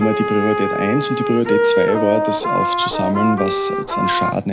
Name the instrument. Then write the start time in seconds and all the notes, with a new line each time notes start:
trombone
0.00 G#4
1.45 A#4
1.93 D#4
2.43 F4
2.92 D#4
3.14 F4
3.37 G4
3.90 F4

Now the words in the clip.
mal die Priorität eins und die Priorität zwei war, das aufzusammeln, was jetzt an Schaden